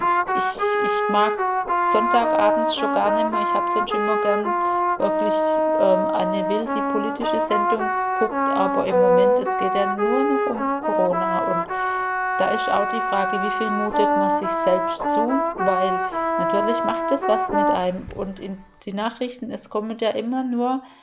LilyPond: \new Staff \with { instrumentName = "trombone" } { \time 4/4 \tempo 4 = 108 f'8 fis'8 gis'4. fis'8 f'4 | dis'4 cis'8 dis'8 f'4 gis'4 | f'4 dis'2. | cis'4 dis'8 f'8 fis'4 cis'4 |
b4 fis'4 gis'4 cis'8 dis'8 | e'4 fis'2.~ | fis'4 d'4 e'4 d'8 e'8 | fis'4 e'2 fis'8 d'8 | }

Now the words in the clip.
ich, ich mag Sonntagabends schon gar nicht mehr. Ich habe sonst immer gern wirklich ähm, Anne Will, die politische Sendung, guckt, aber im Moment, es geht ja nur noch um Corona. Und da ist auch die Frage, wie viel mutet man sich selbst zu, weil natürlich macht das was mit einem. Und in die Nachrichten, es kommen ja immer nur